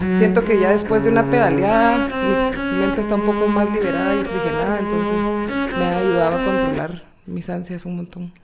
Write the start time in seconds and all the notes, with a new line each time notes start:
0.00 F#3
0.43 G#3
0.87 C#3
1.69 C#4
2.10 C4
2.55 C#4
2.97 G#3
3.82 C#4
4.25 A#3
4.66 G#3
5.48 C#4
5.71 C4
5.92 A#3
6.31 C4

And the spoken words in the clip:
Siento que ya después de una pedaleada mi mente está un poco más liberada y oxigenada, entonces me ha ayudado a controlar mis ansias un montón.